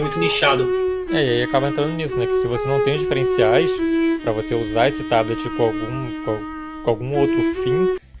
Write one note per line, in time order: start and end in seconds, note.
0.01 0.43 G#4
0.44 1.07 F#4
1.07 1.24 E4
1.24 2.08 D#4
2.08 2.50 F#4
2.53 2.94 G#4
2.94 3.77 F#4
3.78 4.18 E4
4.18 7.12 D#4
7.14 7.54 E4
7.54 7.96 F#4